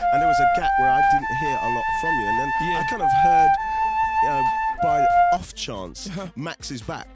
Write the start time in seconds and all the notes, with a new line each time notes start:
0.00 F5
0.60 G5
1.21 A5
2.99 G5
3.56 A5
4.77 F5